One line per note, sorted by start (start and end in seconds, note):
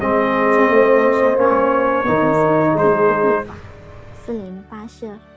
0.00 0.68 G#3
0.00 1.36 C4
0.00 0.69 G#4
0.00 1.38 D#5
0.68 1.36 A3
0.68 2.07 C5
1.36 2.05 A#3
1.36 2.05 C#4
1.36 2.77 C#5
2.06 2.75 D#3
2.06 3.44 D#4
2.06 2.71 A#4
2.71 3.44 G#3
2.71 3.40 G#4
2.77 3.46 C5